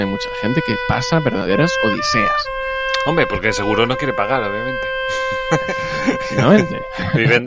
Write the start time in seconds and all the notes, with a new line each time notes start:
0.00 B4
1.48 C5
1.96 D5
2.44 C5
3.44 B4
3.91 C5